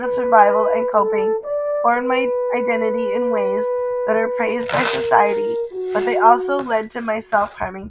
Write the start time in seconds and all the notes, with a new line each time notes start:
0.00 B4
0.94 A4
1.43 D5
1.92 B4
4.79 A#4
5.71 F#4